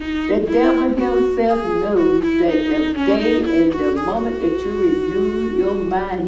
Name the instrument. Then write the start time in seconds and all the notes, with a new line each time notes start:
viola
0.00 D#4
0.47 E4
0.97 F#4
1.48 G#4
1.96 F#4
2.22 E4
2.47 D#4
2.95 C#4
3.19 D#4
3.44 E4
3.72 F#4
3.96 G#4
4.16 F#4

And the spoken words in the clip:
The devil himself knows that the day and the moment that you renew your mind,